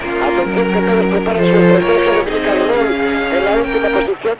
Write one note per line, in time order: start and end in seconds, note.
0.00 0.45 A#3
0.00 1.37 C#4
0.00 0.46 F4
0.00 1.37 A#4
0.45 1.34 F#3
0.45 1.37 A#4
1.34 1.80 F3
1.34 2.26 F4
1.34 1.79 A4
1.34 1.80 C5
1.79 2.27 A#3
1.79 2.25 A#4
1.79 2.26 C#5
2.26 2.74 C4
2.26 2.72 D#4
2.26 3.63 G#4
2.26 2.74 D#5
2.74 3.64 C#4
2.74 4.07 C#4
2.74 3.63 F5
3.63 4.07 A#3
3.63 4.07 A#4
3.63 4.07 G5